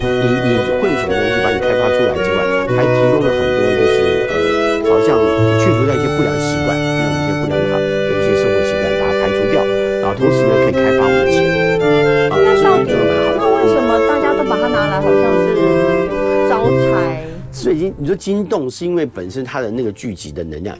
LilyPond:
<<
  \new Staff \with { instrumentName = "violin" } { \time 4/4 \tempo 4 = 112 dis''4. e''8 fis''4 dis''4 | cis''4 b'4 dis''2 | e''4 cis''2 fis''4~ | fis''2 d''2~ |
d''2. c''4 | e''8 f''8 g''4 f''4 e''4 | d''4 cis''2 d''4 | b'4 c''4 b'4 c''4 | }
  \new Staff \with { instrumentName = "clarinet" } { \time 4/4 b'2 cis''4 b'4 | ais'4 fis'4 b'2~ | b'4 a'2.~ | a'2 b'2~ |
b'2. g'4 | c''2 d''8 c''8 ais'8 a'8 | b'4 a'2. | g'1 | }
  \new Staff \with { instrumentName = "horn" } { \time 4/4 fis'1~ | fis'8 cis'8 dis'4 fis'2 | e'2. d'4~ | d'2. g'4~ |
g'2. e'4 | g'4. a'4. g'4 | e'2. d'4~ | d'4 e'4 d'4 e'4 | }
  \new Staff \with { instrumentName = "tuba" } { \time 4/4 b,4 b4 ais4 b4 | fis4 b,4 b4 a4 | gis4 a4 a,4 d4~ | d2 g2~ |
g2. c4 | c'4 e4 d4 g4 | gis4 a4. g8 fis8 d8 | g8 f8 e8 f8 g4 c4 | }
>>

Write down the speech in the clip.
你你会什么东西，把你开发出来之外，还提供了很多，就是呃，朝向去除掉一些不良习惯，比如我们一些不良的好的一些生活习惯，把它排除掉。然后同时呢，可以开发我们的潜能。啊，那到底。那为什么大家都把它拿来，好像是招财？紫水晶，你说惊动是因为本身它的那个聚集的能量。